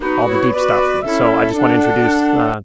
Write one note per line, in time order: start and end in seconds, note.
0.00 1.02 B3
0.00 0.24 D#4
0.00 0.52 F#4
0.00 0.26 B4
0.26 0.51 E4
0.26 0.53 C#5
0.52 1.04 F#4
0.52 1.04 B4
0.52 1.01 D5
1.01 1.51 C#4
1.01 1.54 E4
1.01 2.54 A4
1.01 1.52 E5
1.51 2.54 D4
1.51 2.54 F#5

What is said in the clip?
all the deep stuff. So I just want to introduce uh,